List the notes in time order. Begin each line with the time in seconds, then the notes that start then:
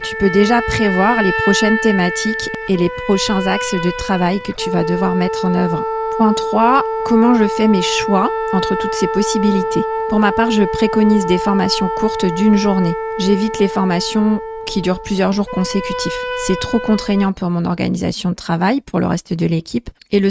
0.00 A4
2.73 B4
4.57 A4
15.45 B4